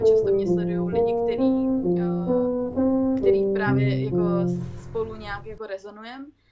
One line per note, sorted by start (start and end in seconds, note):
0.00 0.23 A3
0.23 0.45 G3
0.45 0.91 F3
0.92 1.37 A#3
1.37 1.83 C4
1.83 2.26 F3
2.26 2.72 B3
2.75 3.21 C4
3.22 3.65 G3
3.65 4.11 C3
4.11 4.57 F3